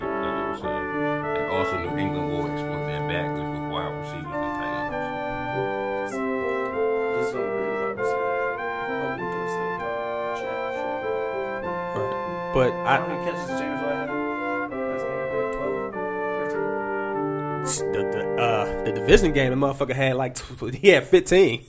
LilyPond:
<<
  \new Staff \with { instrumentName = "trumpet" } { \time 4/4 \tempo 4 = 98 a'4 d''4 e''4 fis''4~ | fis''2. a''4 | g''2 e''4 f''4 | e''4 f''4 g''4 a''4 |
g''2. a''4~ | a''2 g''4 f''4 | e''2 d''4 ais'4 | a'4 g'2. | }
  \new Staff \with { instrumentName = "horn" } { \time 4/4 e'4 a'2.~ | a'2. d''4~ | d''4 b'4 g'4 a'4 | ais'4 c''4 ais'4 a'4 |
d''4 c''2.~ | c''2~ c''8 ais'8 a'8 b'8 | c''4. ais'8 a'4. g'8~ | g'8 fis'8 d'2. | }
  \new Staff \with { instrumentName = "trombone" } { \time 4/4 cis'4 d'4. cis'8 d'4~ | d'2. f'4 | d'2 c'2 | g'4 f'4. e'8 f'4~ |
f'4 e'8 d'8 e'4 f'4~ | f'2 e'4 f'4 | g'4 c'4 d'2~ | d'8. c'16 ais2. | }
  \new Staff \with { instrumentName = "tuba" } { \time 4/4 g4 fis8 d8 a4 d4~ | d2. d'4 | b4 g4 c'8 ais8 a4 | g4 a4 ais8 c'8 f4 |
ais2 a8 g8 f8 g8 | f2 c'4 d'4 | c'8 ais8 a8 g8 fis4 g4 | d4 g2. | }
>>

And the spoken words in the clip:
like you were saying. And also, New England will exploit their backers with wide receivers and tight ends. I just don't agree with the wide receiver part. Hogan Dorsett have done jack shit all playoff. Right. But How I many catches did James White have last game? We had 12, 13? The the uh the division game, the motherfucker had like he had fifteen.